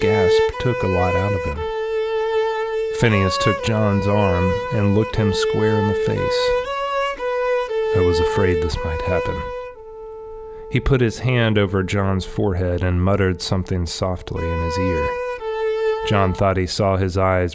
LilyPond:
\new Staff \with { instrumentName = "violin" } { \time 4/4 \tempo 4 = 117 a'4 b'2 a'4~ | a'2 cis''4 b'4~ | b'2 a'2 | b'4 cis''4 b'4 a'4~ |
a'4 b'2 a'4~ | a'1~ | a'1 | b'2 a'2 | }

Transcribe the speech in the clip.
gasp took a lot out of him. Phineas took John's arm and looked him square in the face. I was afraid this might happen. He put his hand over John's forehead and muttered something softly in his ear. John thought he saw his eyes